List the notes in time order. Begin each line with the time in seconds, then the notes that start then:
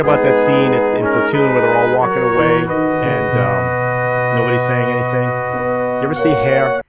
0.02 G#3 B3 D#4 G#4
1.01 C#4 A#4
1.32 D#4 G#4 B4
1.98 F#3 F#4 A#4 C#5
2.35 E3
2.65 D#3 B4 D#5
3.02 C#3
3.31 B2
5.52 B3
6.15 A#3 C#5 F#5